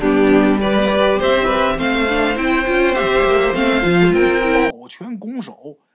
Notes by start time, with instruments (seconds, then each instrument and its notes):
0.00 cello G3, viola B3, violin D4 G4
0.60 viola G4, violin B4 D5
1.19 cello C4, violin C5 E5
1.45 violin B4
1.77 cello A3, viola C4, violin C5 F5
2.09 viola D4
2.35 cello C4, viola E4, violin G5
2.66 cello C#4, viola F4
2.94 cello C4, viola G4, violin E5
3.24 cello A#3
3.53 cello A3, viola C4, violin F5
3.81 cello F3, viola F4
4.12 cello C4, violin A#4 G5
4.43 viola E4